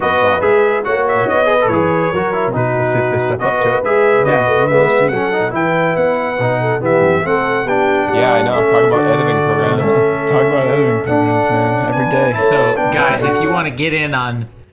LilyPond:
<<
  \new Staff \with { instrumentName = "trumpet" } { \time 4/4 \tempo 4 = 141 dis''4 e''4 fis''8 e''8 dis''4 | cis''2 b'2 | dis''4 e''4 dis''4 e''4 | fis''4 g''4 fis''2 |
e''4 fis''4 g''4 fis''4 | e''4 d''2 e''4~ | e''2 fis''2 | gis''4 a''4 g''4 fis''4 | }
  \new Staff \with { instrumentName = "horn" } { \time 4/4 b'2 cis''4. b'8~ | b'4 ais'4 fis'2 | b'1 | a'4 b'2~ b'8 a'8 |
g'4 a'4 g'4 d''4 | a'1~ | a'1 | b'4 cis''4 b'4 a'4 | }
  \new Staff \with { instrumentName = "trombone" } { \time 4/4 fis'4 gis'4 fis'4. gis'16 a'16 | gis'4 fis'8 e'8 dis'2 | fis'4 gis'4 fis'4 b4 | cis'8 dis'8 e'2 dis'4 |
b4 c'4 d'2 | cis'4 fis'2 cis'4~ | cis'2 d'2~ | d'4 e'4 d'8 e'8 fis'4 | }
  \new Staff \with { instrumentName = "tuba" } { \time 4/4 b4 gis4 ais4 b4 | e4 fis4 b,2 | b8 ais8 gis4 b8 a8 gis4 | fis4 e4 b4 b,4 |
e4 a4 b4 g4 | a4 d2 a4~ | a2 d'4 cis'4 | b4 a4 b8 cis'8 d'8 cis'8 | }
>>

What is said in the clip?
in Resolve. Yeah. Yeah. Well, we'll see if they step up to it. Yeah, we will see. But hmm. yeah i know talk about editing programs. Talk about editing programs, man. Every day. So, guys, if you want to get in on